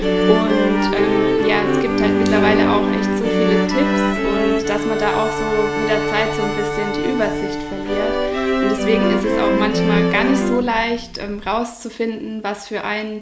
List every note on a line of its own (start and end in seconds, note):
0.00 0.46 F#3
0.00 0.91 D4
0.00 0.47 A4
0.00 0.47 D5
0.47 0.91 G3
0.47 1.39 G4
0.47 0.70 C5
0.72 0.95 A#4
0.91 1.37 C3
0.91 1.38 D#4
0.91 1.62 A4
1.39 1.86 D3
1.39 1.62 D4
1.39 1.85 F#4
1.62 1.84 C4
1.62 3.23 G4
1.84 2.77 G2
1.84 3.23 B3
1.84 3.21 D4
2.77 3.23 G3
3.21 3.69 F#3
3.21 4.16 D4
3.21 3.67 A4
3.21 3.69 D5
3.69 4.16 G3
3.69 4.15 B4
3.69 4.63 E5
4.16 4.61 A3
4.16 4.62 C#4
4.16 7.85 A4
4.61 7.84 D3
4.61 8.32 D4
4.61 7.86 F#5
7.85 8.31 B3
7.85 9.01 G4
7.85 8.33 D5
8.32 8.77 C4
8.32 8.78 C4
8.32 8.77 E5
8.77 9.23 G3
8.77 9.23 B3
8.77 9.23 D5
9.01 9.22 F4
9.22 9.46 A3
9.22 10.14 C4
9.22 9.68 E4
9.22 9.70 C5
9.48 9.71 G3
9.70 10.17 F3
9.70 10.16 A4
9.70 10.62 D5
10.14 10.63 G3
10.14 10.60 B3
10.14 10.39 G4
10.39 10.62 F4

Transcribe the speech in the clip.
Und ähm, ja, es gibt halt mittlerweile auch echt so viele Tipps und dass man da auch so mit der Zeit so ein bisschen die Übersicht verliert. Und deswegen ist es auch manchmal gar nicht so leicht ähm, rauszufinden, was für einen